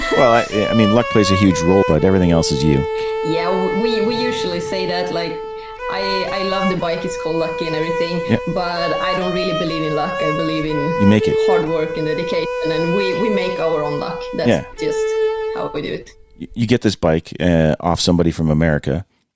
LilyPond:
\new Staff \with { instrumentName = "violin" } { \time 4/4 \tempo 4 = 122 e''4 d''4 cis''4 b'4 | a'1~ | a'2.~ a'8. b'16~ | b'8. cis''4 b'2~ b'16~ |
b'4.~ b'16 cis''4 dis''4 cis''16~ | cis''4.~ cis''16 b'4 a'4 b'16~ | b'1~ | b'2 a'2 | }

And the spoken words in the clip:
Well, I, I mean, luck plays a huge role, but everything else is you. Yeah, we we usually say that like I I love the bike. It's called lucky and everything, Yeah. but I don't really believe in luck. I believe in You make it. hard work and dedication, and we we make our own luck. That's Yeah. just how we do it. You- get this bike uh, off somebody from America